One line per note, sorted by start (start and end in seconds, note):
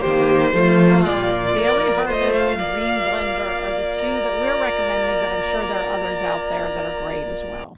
0.00 0.54 D#3
0.00 0.51 G4
0.00 1.02 C5
0.06 0.53 A#3
0.53 1.04 F3
0.53 1.04 A3
0.53 1.57 F4
1.04 1.56 A#2
1.04 1.55 A#3
1.04 2.06 D5
1.55 2.08 A#3
1.55 7.64 F4
1.55 2.05 A#4
2.05 2.59 A3
2.05 2.56 C5
2.05 2.32 D#5
2.32 3.97 F5
2.58 7.64 A#3
2.58 7.64 D5
3.97 7.64 A#5